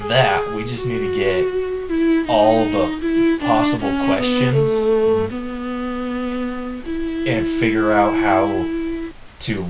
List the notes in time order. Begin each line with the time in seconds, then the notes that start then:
0.00 G#4
0.77 F#4
1.88 E4
2.24 D#4
3.01 E4
3.40 D4
3.80 C#4
4.17 B3
4.53 A3
5.30 B3
6.86 E4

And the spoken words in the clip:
that, we just need to get all the possible questions Mhm. And figure out how to